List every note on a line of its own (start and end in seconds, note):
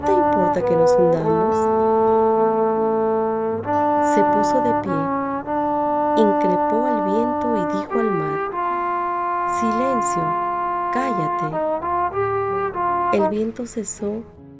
0.00 0.59 D4
0.59 1.19 B3
1.20 3.63 A3
3.64 4.84 D4
4.84 5.44 C#4
5.44 7.87 D4
7.90 8.50 G4
8.51 11.51 F4
11.51 11.81 D#4
11.81 12.11 F4
12.12 12.72 G4
12.73 13.18 F4
13.18 13.33 D#4